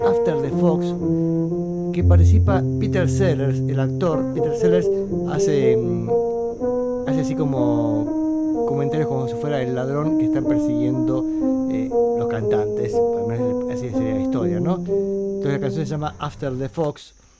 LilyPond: \new Staff \with { instrumentName = "tuba" } { \time 4/4 \tempo 4 = 121 ais4 f4 e4 f4 | f,4 c2.~ | c16 c'8 ais8 a8 g8 f8 g8 a8 f16~ | f16 ais4 b4 c'4 d'8.~ |
d'16 dis'4 ais2~ ais8.~ | ais16 dis'8. d'4 dis'4 c'4 | ais4 gis4 ais4 b4 | c'4 f4 g2 | }